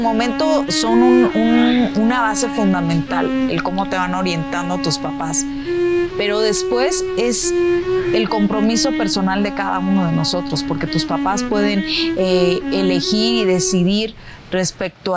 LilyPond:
\new Staff \with { instrumentName = "viola" } { \time 4/4 \tempo 4 = 138 cis'4. dis'8 f'4 dis'4 | cis'2. c'4 | cis'1~ | cis'4 f'4 fis'2~ |
fis'4 f'4 fis'8 f'8 dis'8 cis'8 | dis'4 cis'2.~ | cis'4 dis'8 cis'8 b8 cis'8 dis'8 e'8 | fis'4 cis'4 fis'2 | }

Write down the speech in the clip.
momento son un- un- una base fundamental, el cómo te van orientando tus papás. Pero después es el compromiso personal de cada uno de nosotros, porque tus papás pueden eh, elegir y decidir respecto